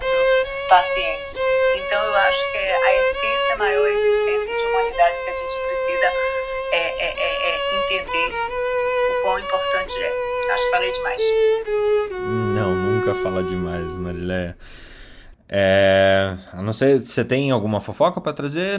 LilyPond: \new Staff \with { instrumentName = "violin" } { \time 4/4 \tempo 4 = 134 c''4 cis''2 c''4 | cis''2 c''4 cis''4 | gis'2 ais'4 c''4~ | c''1 |
cis''2 b'8 ais'8 b'4~ | b'4 cis''4 b'2~ | b'4 a'4 gis'4 fis'4~ | fis'1 | }